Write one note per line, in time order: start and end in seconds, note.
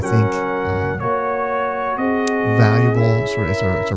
0.00 1.00 F#3
0.00 0.98 C#4
0.00 0.99 A#4
0.00 0.99 F#5
0.99 1.96 A#3
0.99 2.95 F#4
0.99 1.97 C#5
0.99 1.99 C#5
1.96 2.95 C4
1.96 3.44 G#4
1.96 2.95 D#5
2.95 3.93 C#4
2.95 3.93 E4
2.95 3.93 E5
3.44 3.93 A#4